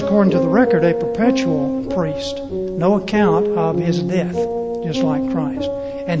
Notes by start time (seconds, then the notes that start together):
0.00 C#4
0.33 C4
0.63 A#3
1.21 C4
1.87 C#4
2.49 F#3
3.12 G#3
3.71 F3
4.33 A#3
4.93 C4
5.56 C#4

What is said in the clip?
according to the record, a perpetual priest. No account of his death, just like Christ. And